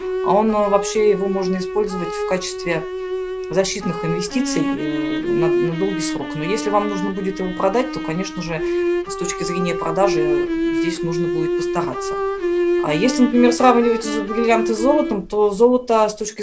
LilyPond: \new Staff \with { instrumentName = "viola" } { \time 4/4 \tempo 4 = 126 fis'4 gis'4 fis'2 | gis'4 fis'2. | gis'4 cis'4 dis'4 f'4 | dis'4 d'2 dis'4~ |
dis'2 f'4 g'4~ | g'4 f'4 e'4 f'4~ | f'4 g'4 f'4 d'4 | e'8 g'8 a'8 d'8 g'8 f'8 e'4 | }